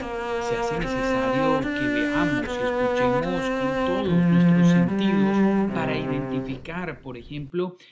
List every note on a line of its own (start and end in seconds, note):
0.00 0.81 A#3
0.83 1.63 C4
1.63 2.44 D4
2.45 3.23 B3
3.23 4.04 C4
4.07 4.87 F3
4.87 5.68 G3
5.68 6.49 C3